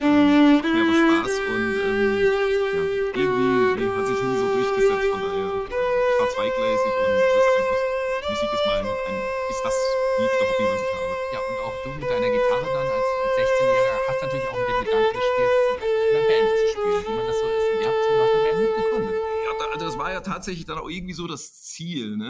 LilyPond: \new Staff \with { instrumentName = "violin" } { \time 4/4 \tempo 4 = 95 d'4 e'4 g'2~ | g'4 fis'4 g'2~ | g'4 b'4 c''2~ | c''4 d''4 c''2~ |
c''2. b'4 | c''2. b'8 a'8 | b'4 a'4. gis'8 a'4~ | a'1 | }